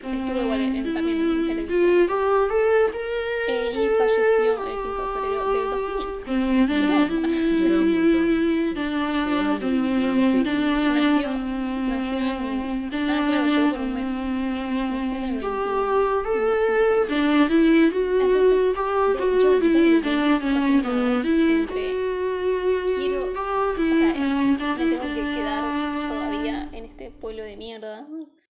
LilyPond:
\new Staff \with { instrumentName = "viola" } { \time 4/4 \tempo 4 = 72 c'4 e'4 f'8 g'8 a'8 ais'8~ | ais'8 a'4 g'2 c'8 | d'8 e'2 d'4 c'8~ | c'8 d'4 c'2 d'8~ |
d'8 c'2 g'4 a'8~ | a'8 d'8 e'8 fis'4 g'8 fis'8 e'8 | d'8 cis'8 b8 e'8 fis'2 | g'8 e'8 cis'8 d'16 e'16 d'2 | }